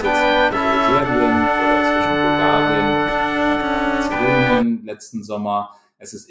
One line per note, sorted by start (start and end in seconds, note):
0.00 0.51 B3
0.00 0.53 D4
0.00 0.53 B4
0.00 0.51 G5
0.51 1.03 C#4
0.51 1.05 E4
0.51 4.10 A4
0.51 1.03 E5
1.03 2.04 D4
1.03 4.63 D4
1.03 4.09 F#5
2.04 3.07 D3
3.08 3.60 D4
3.60 4.11 C#4
4.09 4.63 B3
4.09 4.61 B4
4.09 4.61 G5